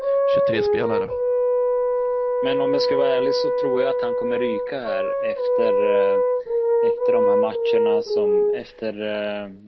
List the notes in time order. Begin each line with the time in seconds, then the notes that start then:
0.00 C#5
0.53 G#4
0.80 A#4
1.08 B4
4.83 C#5
5.36 B4
6.46 A#4
6.96 B4
7.51 A#4
8.06 G#4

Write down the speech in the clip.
23 spelare. Men om jag ska vara ärlig så tror jag att han kommer ryka här efter eh, efter de här matcherna som efter eh,